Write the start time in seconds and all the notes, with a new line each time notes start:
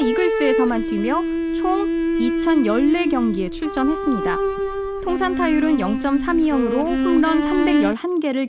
0.00 A4
0.71 E4
3.62 G4
5.05 C4
6.50 A#3
6.87 C4
7.25 D4